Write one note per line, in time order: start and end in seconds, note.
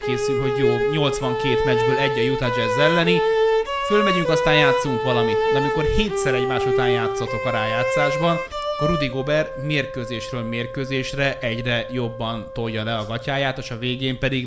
0.01 1.20 G#4
1.20 2.42 A4
2.42 3.02 B4
3.04 3.65 A4
3.65 4.25 C#5
4.25 4.85 B4
4.85 6.06 A4
6.09 7.26 G4
7.26 8.47 C5
8.51 9.08 D5
9.08 14.23 C5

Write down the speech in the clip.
készül, hogy jó, 82 meccsből egy a Utah Jazz elleni, fölmegyünk, aztán játszunk valamit. De amikor hétszer egymás után játszatok a rájátszásban, akkor Rudi Gober mérkőzésről mérkőzésre egyre jobban tolja le a gatyáját, és a végén pedig